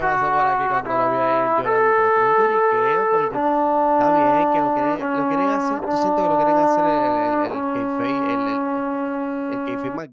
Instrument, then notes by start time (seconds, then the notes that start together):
trombone
0.01 F#4
0.84 E4
1.64 A4
3.33 D4
4.99 C#4
5.83 D4
7.52 C#4